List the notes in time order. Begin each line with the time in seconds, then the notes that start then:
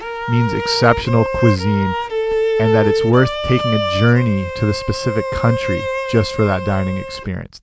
0.00 A#4
1.05 C5
1.58 A#4
2.09 A4
3.13 D5
4.14 C5